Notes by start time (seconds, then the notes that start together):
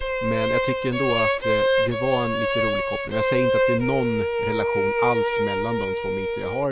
0.00 C5
0.92 C#5
1.41 C5
1.90 C#5
3.10 C5
3.79 A#4